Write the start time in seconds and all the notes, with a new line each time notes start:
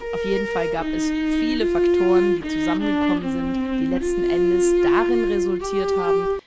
0.00 A#4
0.79 D#4
1.59 F4
2.43 D#4
2.80 D4
3.21 C4
4.00 F4
5.60 G4